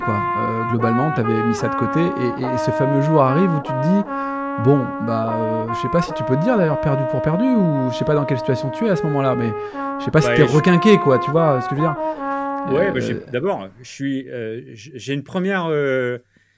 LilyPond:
\new Staff \with { instrumentName = "trombone" } { \time 4/4 \tempo 4 = 148 f'2 fis'4 gis'4 | cis'2 dis'2 | cis'4 dis'4 cis'2~ | cis'4 dis'4 f'4 dis'4~ |
dis'1~ | dis'2 gis'2 | cis'4 gis'4 f'2 | fis'4 f'8 dis'8 cis'2 | }